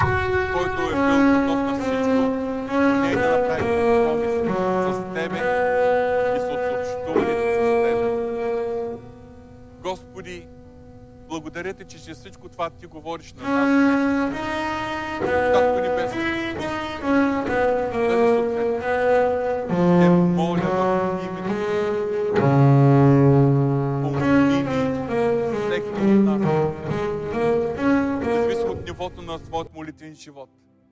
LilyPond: \new Staff \with { instrumentName = "double bass" } { \time 4/4 \tempo 4 = 67 fis'4 cis'4 c'4 cis'8 b8 | ais4 fis4 b2 | ais2 b2~ | b2. cis'4 |
dis'4 b4 e'8 dis'8 cis'8 b8 | ais4 b4 f4 fis4 | gis4 cis2 cis'8 c'8 | ais8 gis8 g8 dis8 gis8 ais8 cis'8 ais8 | }